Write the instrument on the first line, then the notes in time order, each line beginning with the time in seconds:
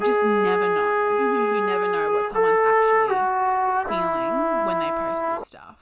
trombone
0.00 G#4
2.34 A4
3.09 F#4
3.87 E4